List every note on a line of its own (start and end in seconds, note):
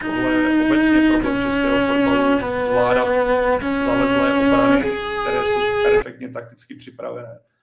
0.01 1.21 D#4
1.23 2.41 C#4
2.41 3.61 B3
3.61 4.81 C#4
4.81 6.01 G#4